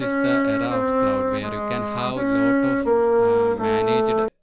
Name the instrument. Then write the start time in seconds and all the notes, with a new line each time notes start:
bassoon
0.00 C#4
0.69 C4
1.41 G#3
2.15 C#4
2.84 A#3
3.58 A3